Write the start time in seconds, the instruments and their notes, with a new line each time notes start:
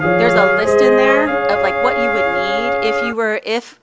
0.00 tuba F3, trombone G#4, horn C#5, trumpet F5
0.32 tuba F#3
0.63 tuba G#3, horn C5, trumpet D#5
1.24 tuba C#4, horn C#5, trumpet F5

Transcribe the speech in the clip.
there's a list in there of like what you would need if you were if